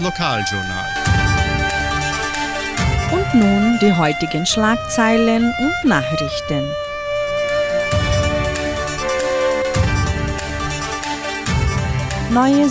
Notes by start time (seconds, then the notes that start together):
0.00 G5
2.73 F5
4.49 D#5
5.40 F5
5.86 D#5
6.30 D5
9.00 C5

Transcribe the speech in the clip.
Lokaljournal. Und nun die heutigen Schlagzeilen und Nachrichten. Neue